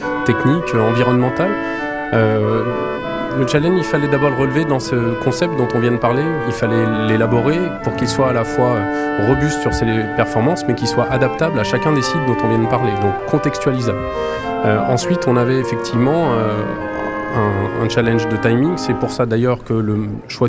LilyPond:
<<
  \new Staff \with { instrumentName = "flute" } { \time 4/4 \tempo 4 = 100 b'8 cis''8 d''4 e''4 fis''4 | d''4 e''8 d''8 cis''2 | b'4 cis''2 d''4 | e''2 fis''2~ |
fis''2 g''4 ais''4 | a''4 g''4 d''4 dis''4 | f''4 c''4 cis''4 dis''8 cis''8 | c''4 ais'2 gis'4 | }
  \new Staff \with { instrumentName = "oboe" } { \time 4/4 fis'4 b'4 a'2 | b'2 a'2 | b'4 a'4 g'4 fis'4 | b'4 a'2.~ |
a'2 ais'8 c''8 d''4~ | d''4 c''4 b'4 c''4~ | c''4 ais'8 a'8 ais'2 | gis'2 g'4 dis'4 | }
  \new Staff \with { instrumentName = "clarinet" } { \time 4/4 d'8 e'8 fis'4 e'4 d'8 e'8 | fis'4 e'2.~ | e'2. d'4~ | d'4 cis'4 d'2~ |
d'2. g'4~ | g'1 | c'4 f'2 dis'4~ | dis'4 f'4 dis'8 cis'8 c'4 | }
  \new Staff \with { instrumentName = "bassoon" } { \time 4/4 b2 cis'4 d'8 cis'8 | b8 a8 gis4 a2 | gis4 a4 ais4 b8 a8 | g4 a4 d2~ |
d4 d'4 ais8 a8 g4 | c'8 d'8 dis'8 f'8 g'4 c'8 ais8 | a8 g8 f4 ais8 gis8 g4 | gis4 cis4 dis4 gis,4 | }
>>